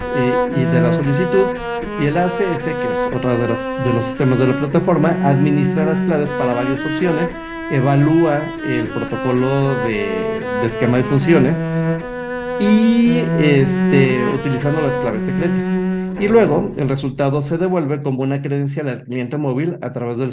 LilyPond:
\new Staff \with { instrumentName = "cello" } { \time 4/4 \tempo 4 = 115 b4 e4 b4 ais8 gis8 | ais4 b4 c'2 | cis'4 fis2. | b8 cis'8 dis'8 b8 e'2~ |
e'8 dis'8 cis'8 c'8 cis'8 b8 a4 | b8 a8 gis8 fis8 e4 b4~ | b4 e4 fis4 gis8 ais8 | b4 fis2 b,4 | }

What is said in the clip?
eh, y de la solicitud y el ACS, que es otro de, las, de los sistemas de la plataforma, administra las claves para varias opciones, evalúa el protocolo de, esquema de funciones y este, utilizando las claves secretas. Y luego el resultado se devuelve como una credencial al cliente móvil a través del